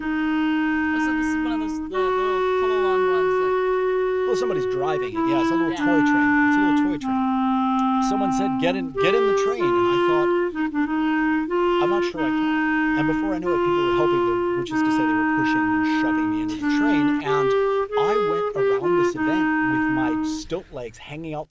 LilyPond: \new Staff \with { instrumentName = "clarinet" } { \time 4/4 \tempo 4 = 94 dis'2. fis'4~ | fis'1 | e'4 d'2 c'4~ | c'2 g'4 f'4~ |
f'8 dis'16 d'16 dis'4 f'4 dis'4~ | dis'4 f'2 dis'4~ | dis'2 d'4 g'4 | gis'4 g'8 f'8 dis'2 | }